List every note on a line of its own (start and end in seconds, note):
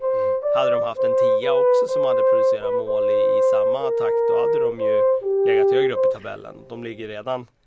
0.00 0.42 C5
0.42 0.90 D5
0.95 1.42 C5
1.42 1.87 B4
1.87 2.59 C5
2.60 2.84 B4
2.86 3.80 C5
3.80 4.75 A#4
4.78 5.21 C5
5.21 5.93 G4
5.93 6.17 C5